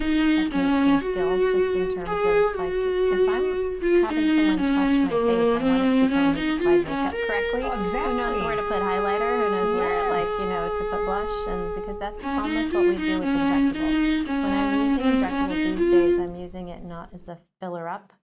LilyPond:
\new Staff \with { instrumentName = "viola" } { \time 4/4 \tempo 4 = 118 dis'4 cis'4 fis'2 | gis'4 fis'2~ fis'8 f'8 | dis'4 cis'4 ais4 c'4 | cis'8 dis'8 f'8 cis'8 ais'4 gis'4~ |
gis'1~ | gis'1 | cis'8 dis'8 f'8 dis'8 cis'4 dis'4 | cis'4. c'8 cis'8 dis'8 f'4 | }